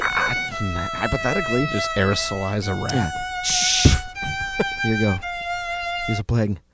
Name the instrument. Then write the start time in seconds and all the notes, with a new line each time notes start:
violin
0.00 F#5
0.51 E5
2.61 F#5
4.14 G5
5.21 F5